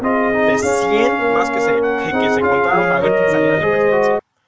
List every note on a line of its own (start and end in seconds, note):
0.00 0.60 C4
0.00 0.33 F4
0.00 1.21 G#4
0.00 0.61 D#5
0.33 0.63 D#4
0.61 1.19 C#4
0.61 2.12 C#4
0.61 1.81 F5
1.19 2.09 A#3
1.19 2.12 A#4
1.82 2.42 F#5
2.11 2.41 C4
2.11 2.40 D#4
2.11 2.70 G#4
2.40 2.71 C#4
2.40 2.70 F4
2.40 3.02 F5
2.70 3.01 F3
2.70 3.00 G#4
2.70 3.60 C#5
3.00 3.27 F#3
3.00 3.60 A#4
3.00 4.19 D#5
3.27 3.57 D#3
3.61 4.19 G#3
3.61 3.92 G#4
3.61 4.19 C5
3.92 4.19 F#4